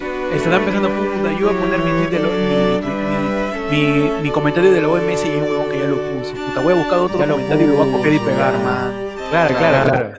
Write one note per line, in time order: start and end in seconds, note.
0.00 0.33 B3
0.00 1.40 D4
0.00 0.69 F#4
0.00 1.40 B4
0.33 0.69 A3
0.71 1.42 G3
0.71 2.11 G4
1.40 1.74 F#3
1.40 2.11 E4
1.40 2.10 C#5
1.74 2.10 E3
2.10 2.80 F#3
2.10 3.52 D4
2.10 2.82 A4
2.10 2.81 D5
2.80 3.51 G3
2.80 3.53 B4
2.80 4.22 E5
3.52 4.23 A3
3.52 4.22 C#4
3.52 6.35 A4
4.23 6.35 D3
4.23 7.06 F#4
4.23 6.34 D5
6.34 7.06 D4
6.34 9.17 D5
6.34 7.05 A5
7.06 9.17 G3
7.06 9.86 G4
7.06 9.15 A#5
9.15 9.86 C4
9.15 9.86 D#5
9.15 9.86 A5